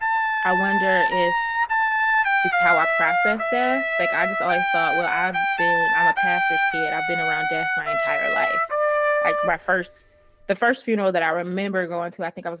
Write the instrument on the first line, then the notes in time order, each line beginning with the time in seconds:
trumpet
0.00 A5
1.10 A#5
1.69 A5
2.25 G5
2.52 F5
2.80 E5
3.06 F5
3.38 E5
4.49 G5
5.03 F#5
5.33 G5
5.58 A5
6.16 G5
6.71 F#5
7.85 E5
8.69 D5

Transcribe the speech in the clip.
I wonder if it's how I process death. Like I just always thought, well, I've been I'm a pastor's kid. I've been around death my entire life. Like my first the first funeral that I remember going to, I think I was